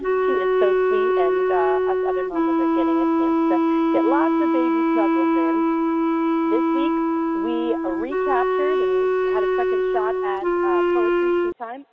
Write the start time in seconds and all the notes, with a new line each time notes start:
0.00 F#4
2.31 E4
8.08 F#4
10.41 F4